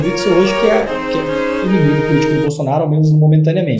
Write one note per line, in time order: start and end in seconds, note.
0.00 0.82 A#3
0.00 0.44 F4
0.00 0.85 A#4
0.00 0.84 C#5
0.44 0.85 G4
0.86 1.27 C4
0.86 2.48 D#4
0.86 2.48 G#4
0.86 1.68 C5
1.27 1.67 C#4
1.67 2.48 D#4
1.67 2.48 A#4